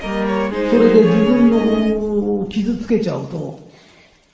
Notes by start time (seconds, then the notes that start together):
0.00 G3 A#3 A#4 D#5
0.27 C#5
0.49 G#3 D#4 G#4 C5
0.76 F#3
1.01 F3 C#4 C#5
1.25 C#3
1.51 G#2 D#5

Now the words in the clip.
それで自分の子を傷つけちゃうと、